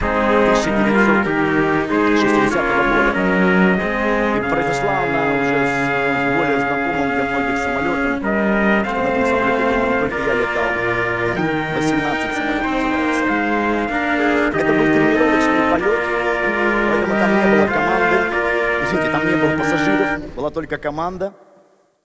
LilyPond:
<<
  \new Staff \with { instrumentName = "trumpet" } { \time 4/4 \tempo 4 = 95 gis'4 ais'2 c''4 | cis''4 dis''2 f''4~ | f''1~ | f''4 dis''4 f''2 |
d''2 g''2~ | g''4 f''2 dis''4~ | dis''4 d''2 dis''4 | f''4 d''4 dis''4 g''4 | }
  \new Staff \with { instrumentName = "trumpet" } { \time 4/4 dis'4. f'8 g'4 gis'8 g'8 | f'4 ais'4 gis'2~ | gis'1~ | gis'4 ais'4 c''2 |
ais'1 | c''2 ais'8 gis'8 g'4 | a'4 ais'2. | c''4 ais'2. | }
  \new Staff \with { instrumentName = "cello" } { \time 4/4 c'4 ais4 dis'2 | cis'2 c'4 cis'4~ | cis'1~ | cis'2 c'2 |
f'2 dis'2~ | dis'2 d'4 dis'4~ | dis'4 f'2 g'4 | f'2 dis'4 d'4 | }
  \new Staff \with { instrumentName = "cello" } { \time 4/4 gis4 g4 dis4 gis4 | ais8 gis8 fis4 gis4 cis4~ | cis2. cis'4~ | cis'4 g4 a2 |
ais4 ais,4 dis4 dis'8 d'8 | c'8 ais8 gis4 ais4 dis4 | c'4 ais4 gis4 g4 | a4 ais4 dis2 | }
>>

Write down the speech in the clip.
1960 года. И произошла она уже, думаю, с более знакомым для многих самолетом, потому что на этом самолете, думаю, не только я летал, Ил-18 самолет называется. Это был тренировочный полет, поэтому там не было команды, извините, там не было пассажиров, была только команда–